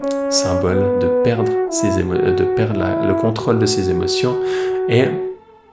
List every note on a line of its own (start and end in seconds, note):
0.00 0.67 C#4
0.68 1.35 B3
1.35 1.68 F#4
1.68 2.01 E4
2.02 2.68 F#4
2.68 3.35 E4
3.36 5.38 F#4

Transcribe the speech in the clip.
symbole de perdre ses de perdre le contrôle de ses émotions et